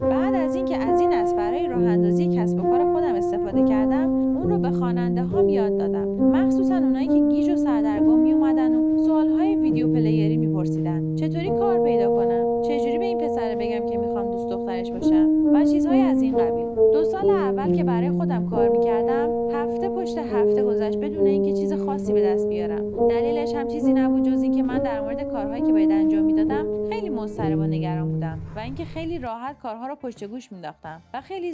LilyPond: \new Staff \with { instrumentName = "tuba" } { \time 4/4 \tempo 4 = 68 c'4 f'4 f4 f'4 | c'4 f4 g4 c'4 | d'4 dis'2 dis4~ | dis4 ais2.~ |
ais4 dis'8 d'8 c'8 ais8 a8 g8 | f4 ais2 gis4 | g4 gis4 ais4 c'4 | cis'4 dis'4 gis4 dis4 | }